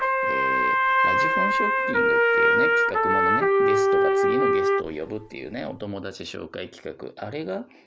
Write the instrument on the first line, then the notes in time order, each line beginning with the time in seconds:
trumpet
0.00 C5
1.94 A#4
2.93 A4
3.40 G4